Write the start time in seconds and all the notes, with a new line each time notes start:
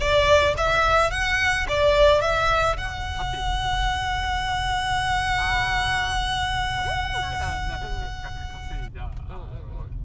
0.00 D5
0.57 E5
1.11 F#5
1.68 D5
2.21 E5
2.77 F#5